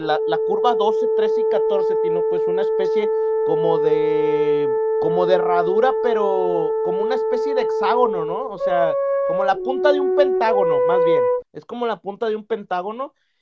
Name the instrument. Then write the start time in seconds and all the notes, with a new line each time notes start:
horn
0.00 A4
8.57 C#5
9.53 F#4
10.45 B4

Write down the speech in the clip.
La, la curva 12, 13 y 14, tiene pues una especie como de, como de herradura, pero como una especie de hexágono, ¿no? O sea, como la punta de un pentágono, más bien. Es como la punta de un pentágono.